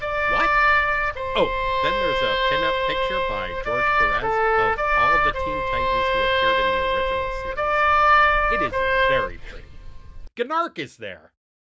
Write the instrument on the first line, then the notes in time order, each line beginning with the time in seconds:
oboe
0.00 D5
1.15 C5
3.64 D5
4.22 A4
4.77 D5
5.33 C5
7.56 D5
8.71 C5